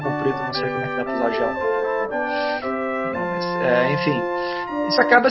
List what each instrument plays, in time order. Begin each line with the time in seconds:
0.00 tuba D4, trombone F#4, horn D5, trumpet A5
0.30 tuba C#4
0.53 tuba B3, trombone G4, trumpet G5
1.05 tuba C4, horn E5, trumpet A5
1.29 tuba A3
1.44 tuba C4
1.54 trombone F4, horn C5
1.60 tuba A3
1.83 trombone E4
2.08 tuba B3, trombone D4, horn D5, trumpet G5
2.61 tuba C4, trombone G4, horn C5, trumpet E5
3.13 tuba F3, trombone F4, trumpet A5
4.16 tuba F4
4.66 tuba D4, horn D5, trumpet A#5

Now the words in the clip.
comprido, não sei como é que dá pra usar gel no cabelo agora. É, mas, é, enfim, isso acaba